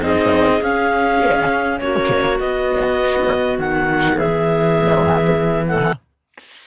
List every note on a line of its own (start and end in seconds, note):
0.00 0.60 C4
0.00 0.59 D#4
0.00 1.80 G#4
0.00 0.62 D#5
0.61 1.80 C#4
0.61 2.39 C#4
0.61 1.78 F5
1.78 2.39 A#3
1.78 4.15 F#4
1.78 2.37 C#5
2.39 5.93 B3
2.39 3.58 B3
2.39 3.58 D#5
3.58 4.17 D#3
3.58 4.17 F#5
4.15 5.93 E3
4.15 5.64 G#4
4.15 5.66 E5
5.66 5.93 A4
5.66 5.93 F#5